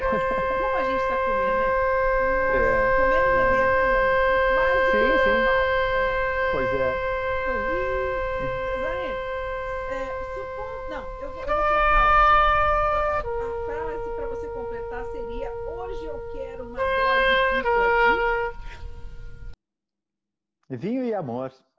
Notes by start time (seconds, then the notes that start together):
0.00 C5
11.47 D5
13.24 A#4
16.76 C5
17.64 A#4